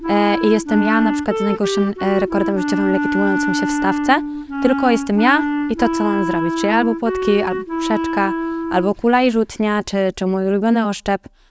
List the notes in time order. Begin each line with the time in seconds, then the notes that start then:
0.00 E4
0.64 D4
1.26 A4
1.59 G4
1.95 F#4
2.27 E4
2.54 D4
4.46 C#4
5.14 D4
5.74 E4
7.01 F#4
7.65 E4